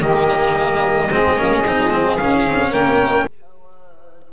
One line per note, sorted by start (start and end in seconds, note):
0.00 1.09 D#3
0.00 1.09 A#3
0.00 1.09 G4
0.00 2.17 D#5
1.10 1.36 G#3
1.10 1.37 C4
1.10 2.70 G#4
1.36 1.63 A#3
1.36 1.65 C#4
1.64 1.90 C4
1.64 1.90 D#4
1.90 2.18 G#3
1.90 2.17 C4
2.17 3.27 C#4
2.17 2.46 C#4
2.17 2.72 F5
2.46 2.71 C4
2.70 3.26 A#3
2.70 3.24 A#4
2.70 3.27 G5